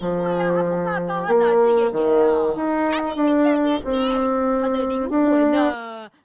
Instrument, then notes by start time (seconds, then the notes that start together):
bassoon
0.00 F3
1.27 A#3
1.91 D#3
2.55 D#4
3.15 D4
3.84 C4
5.09 D4